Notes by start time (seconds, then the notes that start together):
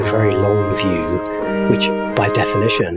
0.00 G#2 D#4 G#4 C5
0.70 G#3
1.40 G3 A#4
2.08 G#3 G#4 C5